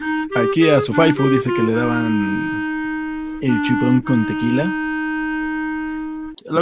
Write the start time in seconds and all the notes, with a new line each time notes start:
0.00 D#4
0.29 G4
0.58 G#4
0.89 D4
1.15 G4
1.44 F4
1.70 D#4
3.44 D4
4.02 D#4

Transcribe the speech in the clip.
Aquí a su Faifu dice que le daban el chupón con tequila. Lo